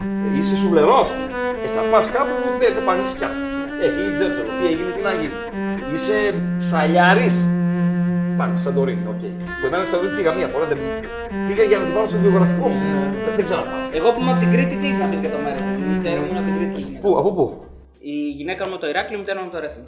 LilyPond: \new Staff \with { instrumentName = "cello" } { \time 4/4 \tempo 4 = 114 g2 c'8 b8 a4 | b4 c'4 cis'4 d'4~ | d'8 c'8 ais8 a8 ais8 g8 c'4 | f1~ |
f2 f'8 e'8 d'8 c'8 | ais8 a8 ais8 g8 c'4 f4 | g4 a8 b8 c'8 ais8 f4 | g4 a8 g8 fis8 d8 g4 | }